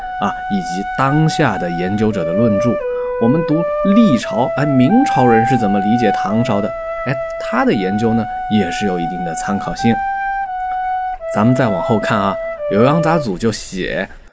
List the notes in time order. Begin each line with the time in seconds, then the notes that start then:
0.00 F#5
2.10 D5
2.80 B4
3.49 D5
4.21 E5
4.89 G5
5.58 F#5
6.28 E5
7.70 F#5
9.76 G5
10.46 F#5
11.19 E5
12.57 D5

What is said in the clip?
啊，以及当下的研究者的论著，我们读历朝，哎，明朝人是怎么理解唐朝的？哎，他的研究呢，也是有一定的参考性。咱们再往后看啊，酉阳杂祖就写